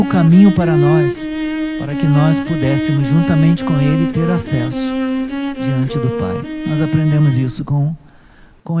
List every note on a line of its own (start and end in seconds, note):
0.00 0.29 C#4
0.32 0.58 D#4
0.58 1.15 F4
1.15 1.86 D#4
1.90 2.45 C#4
2.45 2.99 D#4
2.99 3.56 C#4
3.56 4.14 C4
4.14 4.43 A#3
4.46 4.71 D#4
4.71 5.28 C4
5.29 5.55 C#4
5.55 5.84 C4
5.88 6.43 A#3
6.43 7.57 D#4